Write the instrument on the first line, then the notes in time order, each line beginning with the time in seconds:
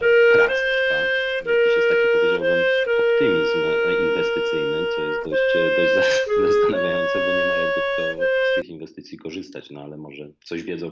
clarinet
0.01 A#4
0.48 C5
1.45 A#4
2.40 C5
2.86 A#4
5.30 C5
6.26 G#4
6.72 C#5
8.17 C5